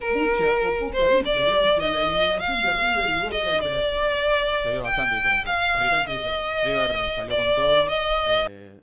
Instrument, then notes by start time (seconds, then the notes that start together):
violin
0.00 A#4
0.93 C5
1.25 D5
1.79 D#5
2.39 F5
3.31 D#5
3.60 D5
4.84 G5
5.46 F5
6.06 D#5
7.30 D5
7.88 D#5